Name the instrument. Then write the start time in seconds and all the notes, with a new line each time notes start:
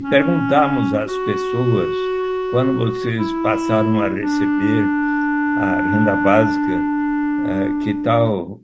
clarinet
0.00 C#4
1.04 F#4
3.16 E4
4.18 D4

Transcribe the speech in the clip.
perguntamos às pessoas, quando vocês passaram a receber a renda básica, que tal